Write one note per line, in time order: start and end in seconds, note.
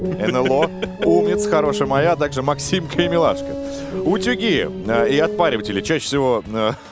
0.00 0.98 F#3
0.98 1.96 G#3
1.96 2.94 C#3
2.95 3.91 C#4
3.91 4.90 F#3
4.90 5.89 G#3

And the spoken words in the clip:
НЛО, Умница, Хорошая Моя, а также Максимка и Милашка. Утюги э, и отпариватели. Чаще всего э,